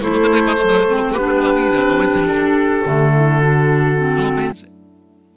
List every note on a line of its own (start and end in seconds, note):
0.00 1.14 A3
0.00 0.57 E4
0.00 1.14 A4
0.00 1.13 C5
0.59 0.88 F#3
0.88 1.17 C4
1.13 1.71 B3
1.13 3.12 G4
1.13 2.26 B4
1.19 2.85 D4
1.71 2.26 C4
2.26 2.82 D4
2.26 4.52 A4
2.85 4.52 D3
2.85 3.41 A3
3.15 3.40 E4
3.40 3.97 D4
3.40 4.52 F#4
3.97 4.52 C4